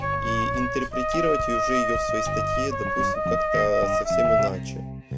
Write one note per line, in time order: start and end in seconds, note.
0.00 0.90 C#5
0.91 2.69 D#5
2.69 3.14 C#5
3.14 4.04 D#5
4.04 4.48 E5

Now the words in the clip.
и интерпретировать уже ее в своей статье, допустим, как-то совсем иначе.